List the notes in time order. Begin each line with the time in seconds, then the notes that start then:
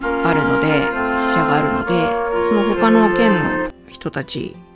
0.00 A#3 C#4 F4 A#4
0.91 A3 C4 C5
1.83 A#3 C#5
2.31 F4 A#4
2.75 F3 A4 C5
3.22 D#4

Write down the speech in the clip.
あるので、支社があるので、その他の県の人たち